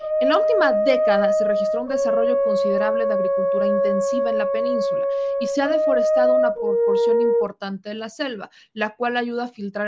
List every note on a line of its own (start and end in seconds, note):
0.00 1.86 D#5
1.86 5.61 C#5
5.62 6.55 D#5
6.55 7.48 A#4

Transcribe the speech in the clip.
En la última década se registró un desarrollo considerable de agricultura intensiva en la península y se ha deforestado una proporción importante de la selva, la cual ayuda a filtrar